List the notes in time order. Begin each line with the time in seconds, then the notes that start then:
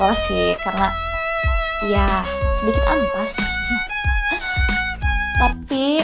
0.00 D#5
0.58 E5
2.23 C#5
3.33 F#5
3.89 G#5
4.40 F#5
5.00 G#5